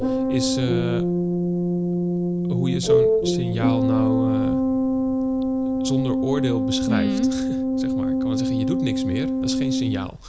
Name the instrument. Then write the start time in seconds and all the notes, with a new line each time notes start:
tuba
0.00 C4
0.66 F3
2.86 A3
3.21 F3
3.61 C4